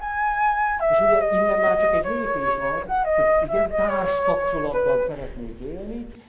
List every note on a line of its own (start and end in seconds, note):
0.00 0.80 G#5
0.80 1.20 E5
1.20 2.02 D#5
2.03 2.85 C#5
2.87 3.04 F#5
3.04 3.45 D#5
3.47 3.68 E5
3.70 3.89 D#5
3.89 4.71 C#5
4.71 5.13 B4